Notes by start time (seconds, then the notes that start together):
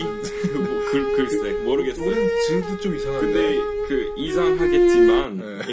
0.00 G#4
1.99 A#4
2.62 G#4
4.27 F#4
4.57 F4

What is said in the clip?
의? 뭐, 글, 글쎄 모르겠어요. 우리는 즈도 좀 이상한데. 근데 그 이상하겠지만 네.